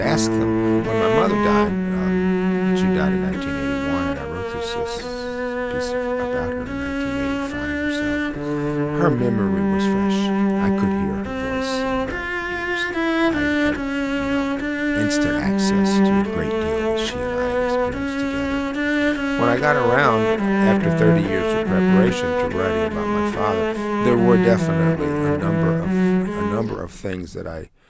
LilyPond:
\new Staff \with { instrumentName = "cello" } { \time 4/4 \tempo 4 = 72 a,4 a8 gis8 fis2 | cis'4 ais4 b2 | cis'4 d'4 d4 g4~ | g4. c'4 f'4 e'8 |
d'8 cis'4 d'4 g4 a8~ | a8 b4 cis'4 d'8 cis'8 b8 | a8 g8 e8 a8 fis8 b8 a8 gis8 | a8 gis8 fis8 e8 d8 e8 fis8 gis8 | }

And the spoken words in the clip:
ask them. When my mother died, um, she died in 1981, and I wrote this, this piece of, about her in 1985 or so. Her memory was fresh. I could hear her voice in my ears. I had, you know, instant access to a great deal that she and I had experienced together. When I got around uh, after 30 years of preparation to writing about my father, there were definitely a number of a number of things that I